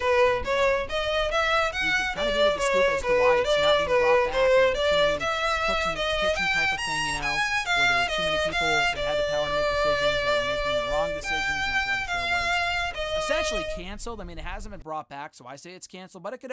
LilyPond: \new Staff \with { instrumentName = "violin" } { \time 4/4 \tempo 4 = 139 b'4 cis''4 dis''4 e''4 | fis''4 d''4 cis''4 b'4 | d''4 b'4 c''4 d''4 | e''4.~ e''16 dis''4 g''4 ais''16~ |
ais''8. gis''4 f''4 dis''4 f''16~ | f''8. d''2.~ d''16~ | d''2 g''2 | f''2 dis''2 | }